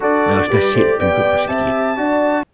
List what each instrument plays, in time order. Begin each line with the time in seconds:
0.00 tuba D4, trombone F#4, horn A4, trumpet D5
0.48 tuba G3, trombone G4, horn B4
0.74 tuba A3, horn C5
0.99 tuba B3, horn D5, trumpet G5
1.47 tuba C4, horn E5, trumpet A5
1.96 tuba D4, trombone F#4, horn D5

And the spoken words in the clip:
lad os da selv bygge os et hjem.